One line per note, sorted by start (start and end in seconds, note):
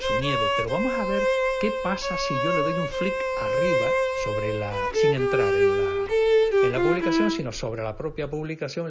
0.00 0.21 C5
0.21 0.66 C#5
0.67 2.01 C5
2.01 2.91 C#5
2.91 4.70 C5
4.70 4.93 B4
4.93 5.16 A4
5.17 6.07 G4
6.09 6.51 A4
6.51 6.73 G4
6.76 6.99 F4
7.01 7.46 E4